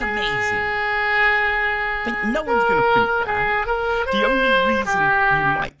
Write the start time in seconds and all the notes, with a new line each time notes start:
0.00 G#4
2.47 A#4
3.26 G#4
3.66 A#4
4.06 C5
4.85 G4